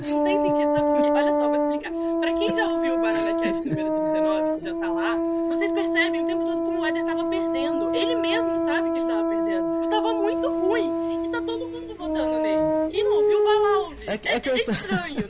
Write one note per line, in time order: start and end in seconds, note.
0.00 1.85 D4
1.85 3.67 E4
3.67 4.59 D#4
4.61 11.99 E4
11.99 12.91 D#4
12.94 13.86 G#4